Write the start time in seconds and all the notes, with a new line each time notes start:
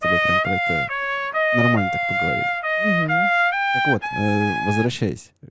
0.01 D#5
0.44 F5
0.88 C#5
1.33 D#5
1.76 F5
2.62 D#5
3.08 F5
3.52 G5
4.01 G#5